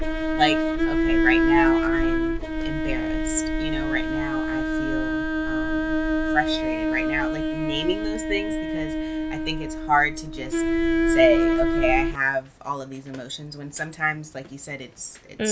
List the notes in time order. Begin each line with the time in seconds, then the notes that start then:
0.00 D#4
0.77 E4
2.41 D#4
10.51 E4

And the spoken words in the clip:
Like, okay, right now I'm embarrassed. You know, right now I feel um, frustrated. Right now, like naming those things because I think it's hard to just say, okay, I have all of these emotions when sometimes, like you said, it's it's